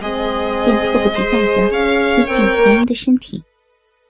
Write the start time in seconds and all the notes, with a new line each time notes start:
0.00 G#3 C4 G#4 D#5
1.14 G#4 C5
1.70 C#4 C#5 F5
2.26 C4 A#4 G5
2.56 A#3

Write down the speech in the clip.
便迫不及待的贴近白云的身体，